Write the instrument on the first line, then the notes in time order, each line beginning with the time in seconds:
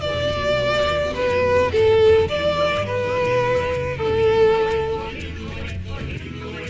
violin
0.00 D5
1.14 B4
1.72 A4
2.28 D5
2.86 B4
3.96 A4